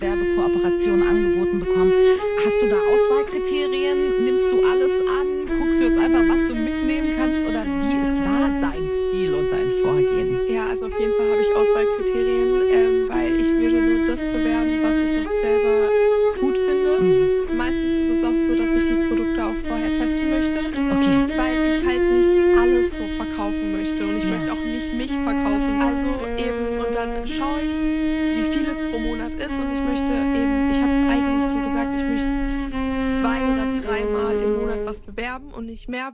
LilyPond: \new Staff \with { instrumentName = "viola" } { \time 4/4 \tempo 4 = 55 f'4. fis'8 gis'4 fis'4~ | fis'4 e'4 dis'4 cis'4 | fis'2 gis'4 fis'4 | e'4 dis'4 gis'4 fis'4 |
e'2 dis'4 cis'8 dis'8 | f'4 dis'2 cis'4 | ais4 dis'2 cis'4~ | cis'2 c'4 gis4 | }